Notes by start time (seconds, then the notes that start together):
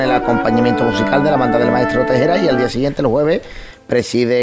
0.00 D4 F#4 B4 F#5
0.20 C#4 E4 A#4
0.43 D4 B4
0.50 B3
0.69 A3
0.90 G3 E5
1.11 F#5
1.25 G5
1.34 A3 A4 F#5
1.58 G3 E5
1.80 A3
2.24 C#4
2.48 G4